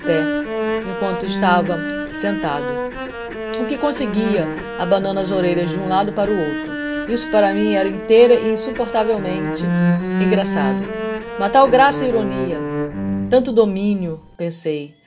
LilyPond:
\new Staff \with { instrumentName = "cello" } { \time 4/4 \tempo 4 = 144 d'4 a4 ais4 g4 | d'4 dis'4 b4 c'8 ais8 | a4 ais8 gis8 g8 dis8 ais4 | dis2. dis'4 |
d'4 dis'2 a4~ | a4 ais4 dis4 f4 | fis4 g4 a4 ais4 | dis8 d8 c4 d4 g,4 | }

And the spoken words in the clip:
pé, enquanto estava sentado o que conseguia, abanando as orelhas de um lado para o outro. Isso para mim era inteira e insuportavelmente engraçado. Uma tal graça e ironia, tanto domínio, pensei.